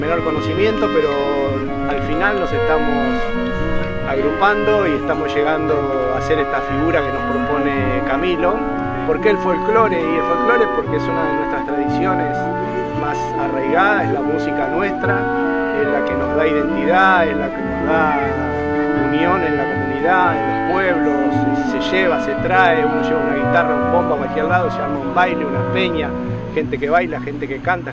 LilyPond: <<
  \new Staff \with { instrumentName = "flute" } { \time 4/4 \tempo 4 = 72 dis''2 f''2 | dis''2 f''2~ | f''2 fis''4 a''4 | gis''4 a''4 fis''4 a''4~ |
a''8 g''8 fis''4. e''8 d''4 | e''2 fis''2 | g''4 fis''4 e''4 fis''8 e''8 | d''4 cis''4 b'2 | }
  \new Staff \with { instrumentName = "oboe" } { \time 4/4 c''2 cis''2~ | cis''4 c''4 cis''2~ | cis''1 | d''4 cis''4 a'2~ |
a'2 fis'2 | b'4 a'2.~ | a'2 b'4 fis'4~ | fis'4. e'8 dis'2 | }
  \new Staff \with { instrumentName = "clarinet" } { \time 4/4 gis'2. ais'4~ | ais'4 gis'2.~ | gis'2 cis'4 fis'4~ | fis'4 e'4 d'2 |
e'4 d'4 cis'4 d'4~ | d'4 cis'4 d'2 | e'4 d'2 cis'4 | b4 ais4 fis2 | }
  \new Staff \with { instrumentName = "bassoon" } { \time 4/4 gis2 cis'8 c'8 ais8 gis8 | fis4 gis4 cis2~ | cis4 cis'4 a8 gis8 fis4 | b4 cis'4 d'2 |
cis'4 d'4 ais4 b8 a8 | g4 a4 d2 | cis'4 d'4 gis4 ais4 | b4 fis4 b,2 | }
>>